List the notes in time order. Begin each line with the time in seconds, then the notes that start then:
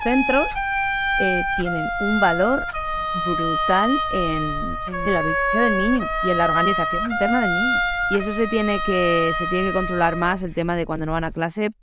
0.00 G#5
0.55 G5
1.65 F5
2.73 D#5
4.91 C#5
5.99 D#5
7.09 F5
8.18 D#5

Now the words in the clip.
centros eh, tienen un valor brutal en la vivencia del niño y en la organización interna del niño. Y eso se tiene que, se tiene que controlar más el tema de cuando no van a clase.